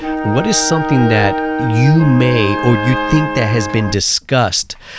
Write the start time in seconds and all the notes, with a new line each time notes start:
0.00 D#4 A#4 G5
0.99 D#3
1.98 G#3 C5 G#5